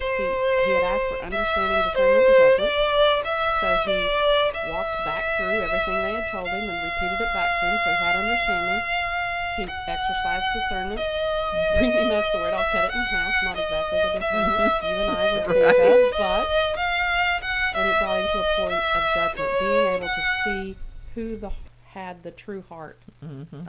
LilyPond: \new Staff \with { instrumentName = "violin" } { \time 4/4 \tempo 4 = 93 c''2 e''4 c''4 | d''4 e''4 d''4 e''4~ | e''2 f''2~ | f''2. fis''4~ |
fis''4 dis''2~ dis''8 e''8 | fis''4 dis''4 e''4 dis''4 | b'4 dis''4 f''4 fis''8 e''8 | dis''4 e''4 cis''4 fis''4 | }